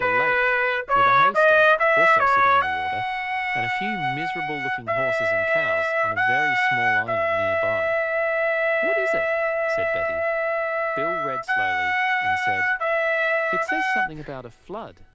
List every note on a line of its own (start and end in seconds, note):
0.00 0.85 B4
0.88 1.32 C#5
1.34 1.78 D#5
1.79 2.19 E5
2.19 2.61 C#5
2.61 4.82 F#5
4.86 6.16 E5
6.16 7.04 F#5
7.06 11.47 E5
11.47 12.79 F#5
12.79 13.67 E5
13.67 14.11 F#5